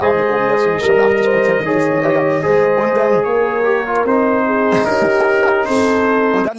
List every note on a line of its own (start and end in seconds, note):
0.00 0.80 G#3
0.00 0.82 G#4
0.00 0.79 C5
0.00 3.23 D#5
0.79 1.61 G3
0.79 1.20 A#4
0.79 1.63 A#4
1.23 1.64 C5
1.61 2.42 D#3
1.61 2.02 G#4
1.61 2.43 C#5
2.02 2.42 G4
2.42 3.25 G#3
2.42 3.63 G#4
2.42 3.24 C5
3.23 4.04 A#3
3.23 4.46 A#4
3.23 4.04 C#5
3.63 3.84 G4
3.86 4.06 F4
4.04 4.85 C4
4.04 6.48 D#4
4.04 4.85 C5
4.46 4.86 G#4
4.85 5.68 C#4
4.85 5.67 G4
4.85 5.65 A#4
5.65 6.48 C4
5.65 6.48 A4
5.65 6.46 C5